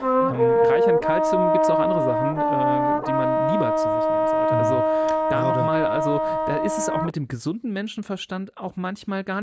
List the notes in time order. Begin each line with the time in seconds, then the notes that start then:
0.00 C4
0.34 A#3
1.01 D#4
2.34 D4
3.04 D#4